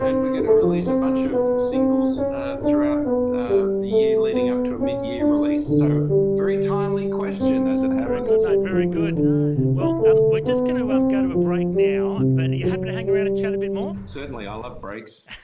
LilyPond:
\new Staff \with { instrumentName = "tuba" } { \time 4/4 \tempo 4 = 138 c'4 a8 f8 c'4 b4 | c'4 cis'4 d'4 b4 | g4 a4 b4 cis'4 | d'4 d4 g2~ |
g4 c'4. b8 a8 g8 | f8 e8 d4 c8 e'8 a4 | b4 c'4 f4 g4 | c4 fis4 g2 | }